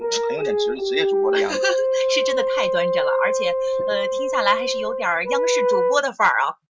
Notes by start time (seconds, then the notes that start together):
0.00 A#4
0.37 G#4
0.77 G4
1.50 C5
5.24 B4